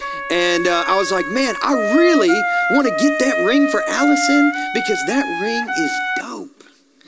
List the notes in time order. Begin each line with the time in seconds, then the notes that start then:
0.00 C#5
1.70 D#5
2.27 F5
2.83 D#5
3.96 F5
4.52 F#5
5.08 G#5
5.67 F#5